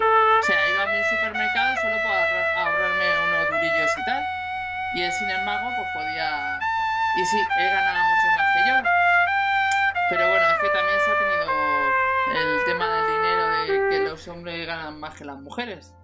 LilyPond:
\new Staff \with { instrumentName = "trumpet" } { \time 4/4 \tempo 4 = 136 a'4 d''4 e''4 fis''8 g''8 | e''2 d''2 | e''4 fis''2.~ | fis''2. a''4~ |
a''4 g''4 a''4 g''4 | f''4 g''4. f''8 e''4 | d''2 c''2 | b'4 a'2 g'4 | }